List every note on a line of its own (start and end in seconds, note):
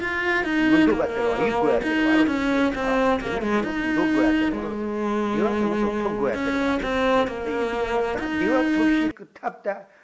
0.00 0.44 F4
0.44 0.89 D#4
0.90 1.81 A#3
1.82 2.27 D#4
2.27 2.72 C#4
2.74 3.20 C4
3.20 3.41 A#3
3.41 3.63 G#3
3.63 4.52 D#4
4.52 6.33 G#3
6.33 6.79 C#4
6.82 7.27 C4
7.27 8.18 A#3
8.18 9.09 D#4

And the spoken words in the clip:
mundu ba terwa i goya terwa pha dengar te ngazu ndur goya terwa dewa te ngazu thop goya terwa te indi kala ta dewa thop shi ku thap ta